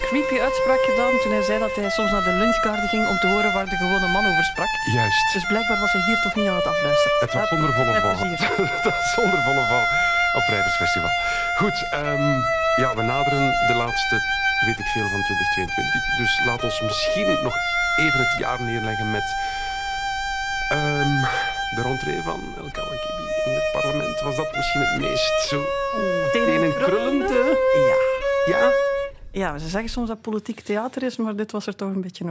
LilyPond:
\new Staff \with { instrumentName = "violin" } { \time 4/4 \tempo 4 = 66 c''2 e''4 f''4 | g''4 a''4 f''4 d''4 | e''4 f''2.~ | f''4~ f''16 e''4 f''4 g''8.~ |
g''16 gis''4 g''4 dis''4 f''8.~ | f''16 g''2.~ g''8.~ | g''4 dis''2 f''8 dis''8 | cis''2 c''4 cis''4 | }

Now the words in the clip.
creepy uitspraak gedaan toen hij zei dat hij soms naar de lunchkaarten ging om te horen waar de gewone man over sprak. Juist. Dus blijkbaar was hij hier toch niet aan het afluisteren. Het was zonder volle val. plezier. Het was zonder volle val op Rijversfestival. Goed, ehm, ja, we naderen de laatste, weet ik veel, van 2022. Dus laat ons misschien nog even het jaar neerleggen met ehm, de rentree van El Kawakibi in het parlement. Was dat misschien het meest zo oeh, tenenkrullende? Ja. Ja? Ja, ze zeggen soms dat politiek theater is, maar dit was er toch een beetje